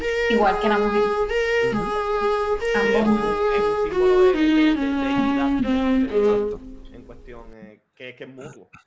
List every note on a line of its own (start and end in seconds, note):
0.00 0.43 A#4
0.44 1.29 G#4
1.29 1.72 A#4
1.72 2.59 G#4
2.61 3.04 A#4
3.04 3.91 G#4
3.91 4.33 F#4
4.33 4.75 D#4
4.75 5.61 C#4
5.63 6.06 C4
6.10 6.53 G#3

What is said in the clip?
igual que la mujer. Sí, es, Ambos. un, es un símbolo de, de- de- de equidad este, Exacto. en cuestión eh, que, que es mutuo.